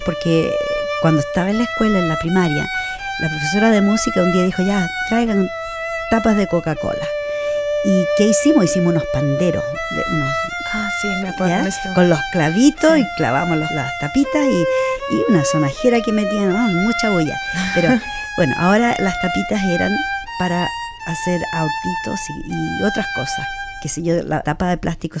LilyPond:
\new Staff \with { instrumentName = "violin" } { \time 4/4 \tempo 4 = 80 d''2 e''4 fis''4 | g''4 e''4 fis''4 e''4~ | e''4 d''2.~ | d''4 e''4 f''4 g''4~ |
g''4 f''2 c''4 | cis''4 dis''4 f''4 g''4 | gis''4 f''4 g''4 ais''4 | a''2 g''2 | }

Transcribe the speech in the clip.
porque cuando estaba en la escuela, en la primaria, la profesora de música un día dijo, ya, traigan tapas de Coca-Cola. ¿Y qué hicimos? Hicimos unos panderos, de unos, Ah, sí, me acuerdo. este- con los clavitos Sí. y clavamos los- las tapitas y, y una sonajera que metían, ah, mucha bulla. Pero bueno, ahora las tapitas eran para hacer autitos y, y otras cosas, que sé yo, la tapa de plástico